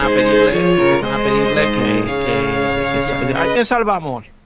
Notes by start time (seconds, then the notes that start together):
0.00 G#3 D#4 G#4 C5
0.51 F3 F4 C#5
0.77 C#3 A#4
0.99 G#3 G#4 C5 D#5
1.54 G#2
2.06 C#3 C#5 F5
3.34 B4 D#5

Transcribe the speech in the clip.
a pedirle, empiezan a pedirle que, que, que ¿a quién salvamos?